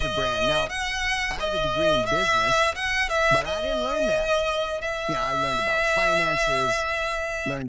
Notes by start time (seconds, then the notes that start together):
0.00 D#5
0.69 F#5
1.39 D#5
2.06 E5
2.75 F#5
3.08 E5
3.45 D#5
4.81 E5